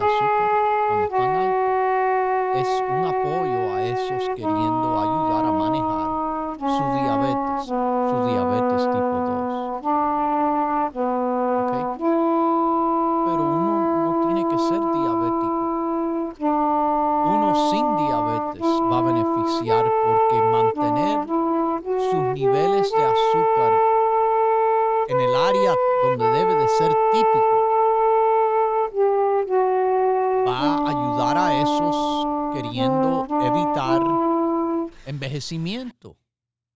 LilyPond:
\new Staff \with { instrumentName = "saxophone" } { \time 4/4 \tempo 4 = 55 gis'4 fis'2. | dis'2 cis'4 b4~ | b4 d'4 b4 e'4~ | e'2. d'4~ |
d'4 e'4 a'4 d'8 e'8 | fis'8 g'8 a'2 b'4 | a'2~ a'8 g'8 fis'4 | d'2 c'8 d'8 e'4 | }